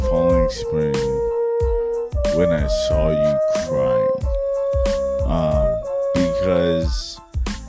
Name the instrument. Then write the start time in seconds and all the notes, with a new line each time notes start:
horn
0.00 C5
0.55 A#4
2.14 D5
2.61 D#5
3.66 C5
4.23 C#5
5.29 D#5
5.81 C#5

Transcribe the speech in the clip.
Falling Spring when I saw you crying. Um, because